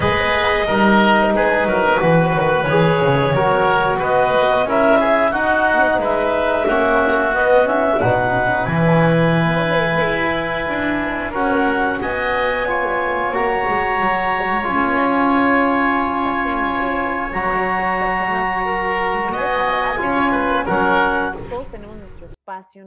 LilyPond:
<<
  \new Staff \with { instrumentName = "clarinet" } { \time 4/4 \tempo 4 = 90 dis''2 b'2 | cis''2 dis''4 e''4 | fis''4 e''2 dis''8 e''8 | fis''4 gis''2.~ |
gis''4 fis''4 gis''2 | ais''2 gis''2~ | gis''2 ais''2~ | ais''4 gis''2 fis''4 | }
  \new Staff \with { instrumentName = "oboe" } { \time 4/4 b'4 ais'4 gis'8 ais'8 b'4~ | b'4 ais'4 b'4 ais'8 gis'8 | fis'4 b'4 fis'2 | b'1~ |
b'4 ais'4 dis''4 cis''4~ | cis''1~ | cis''1 | ais'4 dis''4 cis''8 b'8 ais'4 | }
  \new Staff \with { instrumentName = "trombone" } { \time 4/4 gis'4 dis'2 fis'4 | gis'4 fis'2 e'4 | dis'2 cis'4 b8 cis'8 | dis'4 e'2.~ |
e'4 fis'2 f'4 | fis'2 f'2~ | f'2 fis'2~ | fis'2 f'4 cis'4 | }
  \new Staff \with { instrumentName = "double bass" } { \time 4/4 gis4 g4 gis8 fis8 e8 dis8 | e8 cis8 fis4 b4 cis'4 | dis'4 gis4 ais4 b4 | b,4 e2 e'4 |
d'4 cis'4 b2 | ais8 gis8 fis4 cis'2~ | cis'2 fis2~ | fis4 b4 cis'4 fis4 | }
>>